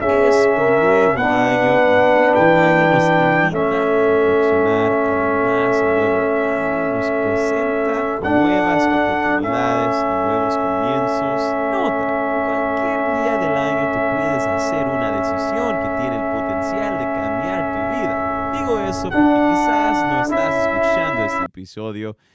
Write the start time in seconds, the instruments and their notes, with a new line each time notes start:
0.00 tuba C#4, trombone C#4, horn G#4, trumpet E5
0.56 horn A#4
1.16 tuba B3, trombone D4, horn B4, trumpet F#5
2.34 tuba E3, trumpet G5
3.51 tuba A3, trombone C#4, horn A4, trumpet E5
8.23 tuba D4, trombone D4, trumpet F#5
9.41 tuba A3, trombone C#4, trumpet E5
19.10 trombone D4, tuba D4, trumpet F#5
20.28 tuba C#4, trombone E4, trumpet E5